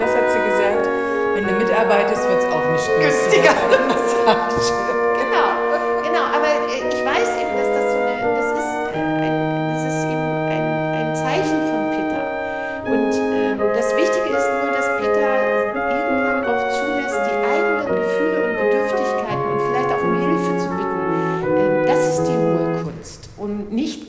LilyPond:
<<
  \new Staff \with { instrumentName = "trumpet" } { \time 4/4 \tempo 4 = 84 b'4 cis''2 dis''4~ | dis''4 d''2.~ | d''4. dis''8 f''2 | fis''8 g''2.~ g''8~ |
g''2 gis''4 dis''4 | f''4 dis''4 f''4 fis''4 | f''4 dis''2 cis''4~ | cis''4 a'4 b'4 gis'4 | }
  \new Staff \with { instrumentName = "horn" } { \time 4/4 fis'4. gis'8 ais'4 b'4 | c''4 ais'2.~ | ais'4. fis'4 b'4 ais'8~ | ais'1~ |
ais'2 gis'4 c''4 | cis''4 c''4 cis''2~ | cis''2 c''4 gis'4~ | gis'4 fis'2 e'4 | }
  \new Staff \with { instrumentName = "trombone" } { \time 4/4 dis'4 cis'4 fis'2~ | fis'4 f'2.~ | f'4. dis'2 d'8~ | d'8 dis'2.~ dis'8~ |
dis'2. gis'4~ | gis'2. fis'4 | gis'4 ais'4 gis'8 fis'8 f'4 | cis'2 b2 | }
  \new Staff \with { instrumentName = "tuba" } { \time 4/4 b4 ais4 fis4 b4 | a4 ais2.~ | ais4. b8 ais8 gis4 ais8~ | ais8 dis2.~ dis8 |
dis'4 cis'4 c'4 gis4 | cis'4 gis4 cis'8 c'8 ais4 | gis4 fis4 gis4 cis4 | f4 fis8 e8 dis4 e4 | }
>>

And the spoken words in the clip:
das hat sie gesagt, wenn du mitarbeitest, wird es auch nicht günstiger. günstiger. Massage. Genau, genau. Aber äh, ich weiß eben, dass das so eine, das ist, äh, ein, das ist eben ein, ein Zeichen von Pitta. Und ähm, das Wichtige ist nur, dass Peter irgendwann auch zulässt, die eigenen Gefühle und Bedürftigkeiten und vielleicht auch um Hilfe zu bitten. Ähm, das ist die hohe Kunst, um nicht